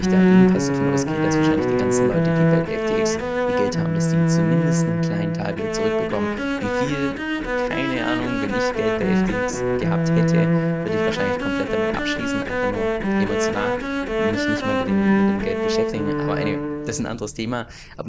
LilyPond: \new Staff \with { instrumentName = "cello" } { \time 4/4 \tempo 4 = 113 fis4 cis4 dis4 b,4 | e4 a4 b4 e4~ | e2~ e8 a4 gis8 | cis'8 b8 cis'8 dis'8 b8 e'8 dis'8 cis'8 |
b8 a8 fis8 b8 b,8 e4.~ | e8 a8 b8 cis'8 a8 d'8 cis'8 b8 | a8 g8 a8 b8 cis'8 a8 d'8 c'8 | g4 a4 d2 | }